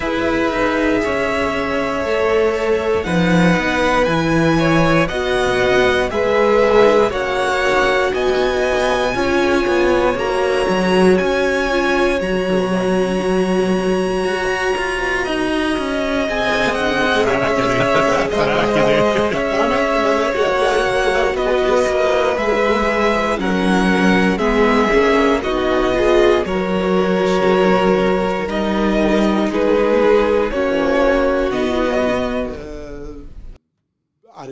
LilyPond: <<
  \new Staff \with { instrumentName = "violin" } { \time 4/4 \tempo 4 = 59 e''2. fis''4 | gis''4 fis''4 e''4 fis''4 | gis''2 ais''4 gis''4 | ais''1 |
gis''8 fis''8 e''4 dis''4 e''4 | fis''4 dis''4 e''4 fis''4 | e''4 dis''4 cis''2 | dis''4 b'4 cis''4 dis''4 | }
  \new Staff \with { instrumentName = "violin" } { \time 4/4 b'4 cis''2 b'4~ | b'8 cis''8 dis''4 b'4 cis''4 | dis''4 cis''2.~ | cis''2. dis''4~ |
dis''4 cis''4 c''4 cis''4~ | cis''4 b'2 ais'4 | gis'4 fis'8 gis'8 ais'2~ | ais'4 gis'4 fis'2 | }
  \new Staff \with { instrumentName = "viola" } { \time 4/4 gis'2 a'4 dis'4 | e'4 fis'4 gis'4 fis'4~ | fis'4 f'4 fis'4. f'8 | fis'1 |
gis'1 | fis'2 gis'4 cis'4 | b8 cis'8 dis'8 f'8 fis'2 | dis'2 cis'4 b4 | }
  \new Staff \with { instrumentName = "cello" } { \time 4/4 e'8 dis'8 cis'4 a4 f8 b8 | e4 b4 gis4 ais4 | b4 cis'8 b8 ais8 fis8 cis'4 | fis2 fis'8 f'8 dis'8 cis'8 |
c'4 cis'4 gis4 cis'4 | ais4 b8 ais8 gis4 fis4 | gis8 ais8 b4 fis2 | g4 gis4 ais4 b4 | }
>>